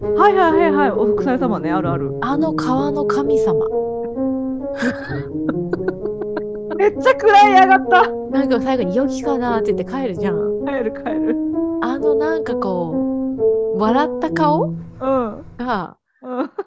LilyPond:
\new Staff \with { instrumentName = "tuba" } { \time 4/4 \tempo 4 = 130 gis4 g4 gis8 fis8 f8 dis8 | cis4 dis4 gis4 a4 | ais4 c'4 cis'4 cis8 dis8 | f8 fis8 gis2 cis'4 |
c'4 ais4 c'4 cis'8 c'8 | ais8 gis8 fis4 gis4 cis'4 | dis'4 e'4 a4 b4 | c'4 a4 b4 e4 | }